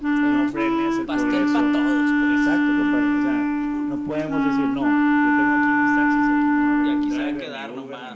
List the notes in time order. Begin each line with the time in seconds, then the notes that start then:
0.00 D4
0.52 E4
1.06 D4
4.26 C#4
4.77 D4